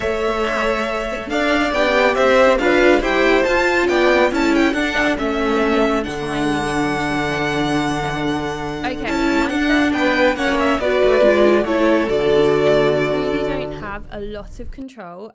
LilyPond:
<<
  \new Staff \with { instrumentName = "violin" } { \time 4/4 \tempo 4 = 139 e''2. f''4 | g''4 e''4 f''4 g''4 | a''4 g''4 a''8 g''8 fis''4 | e''2 fis''2~ |
fis''1~ | fis''4 a''4 fis''4 g''4 | fis''8 e''8 d''2 cis''4 | d''1 | }
  \new Staff \with { instrumentName = "violin" } { \time 4/4 cis''2. d''4~ | d''4 c''4 b'4 c''4~ | c''4 d''4 a'2~ | a'1~ |
a'1~ | a'2. b'4 | cis''4 b'2 a'4~ | a'1 | }
  \new Staff \with { instrumentName = "viola" } { \time 4/4 a'1 | g'2 f'4 g'4 | f'2 e'4 d'4 | cis'2 d'2~ |
d'1~ | d'4 e'4 d'2 | cis'4 fis'4 f'4 e'4 | fis'1 | }
  \new Staff \with { instrumentName = "cello" } { \time 4/4 a2. d'4 | b4 c'4 d'4 e'4 | f'4 b4 cis'4 d'4 | a2 d2~ |
d1~ | d4 cis'4 d'4 b4 | ais4 b8 a8 gis4 a4 | d1 | }
>>